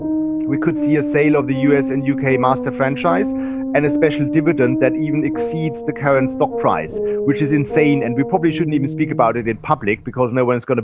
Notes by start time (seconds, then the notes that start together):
0.00 D#4
0.74 D4
1.51 C4
2.28 B3
3.05 C4
3.85 D4
4.58 D#4
5.34 A#3
6.14 C4
6.50 A#3
6.91 G#3
7.69 A#3
8.46 D#3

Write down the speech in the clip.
we could see a sale of the US and UK master franchise and a special dividend that even exceeds the current stock price, which is insane. And we probably shouldn't even speak about it in public because no one's going to